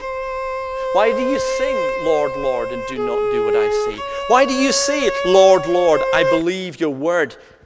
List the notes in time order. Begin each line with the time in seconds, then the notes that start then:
0.00 C5
2.95 G#4
3.97 C#5
5.91 C5